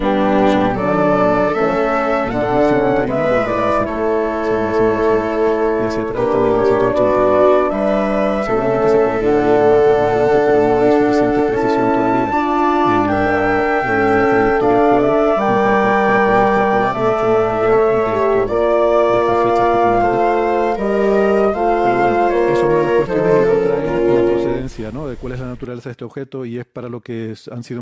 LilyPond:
<<
  \new Staff \with { instrumentName = "flute" } { \time 4/4 \tempo 4 = 78 g'4 d''4 e''4 fis''4 | e''8 d''8 cis''2. | b'8 cis''8 d''4 e''2 | fis''2. a''4~ |
a''4 g''2 f''8 e''8 | g''2 e''2 | d''4 f''2 dis''4 | f''4 cis''4 c''8 ais'4. | }
  \new Staff \with { instrumentName = "viola" } { \time 4/4 d'4 a'2. | b'4 a'2. | g'4 fis'4 b'4 a'4~ | a'1 |
d''4 e''2 d''4~ | d''2. cis''4 | d''2 c''4 ais'4 | c''4. ais'8 a'4 f'4 | }
  \new Staff \with { instrumentName = "horn" } { \time 4/4 b4 d'4 cis'4 d'8 cis'8 | b8 e'2.~ e'8 | d'2. cis'4 | d'2. e'4 |
f'4 ais'4 a'2 | ais'2 a'4. g'8 | f'2. g'4 | f'2 dis'8 cis'4. | }
  \new Staff \with { instrumentName = "bassoon" } { \time 4/4 g4 fis4 a4 d4 | gis4 a2. | ais4 b4 g4 a4 | d2 d'4 cis'4 |
d'2 cis'4 d'4 | g2 a2 | ais2 a4 g4 | a4 ais4 f4 ais,4 | }
>>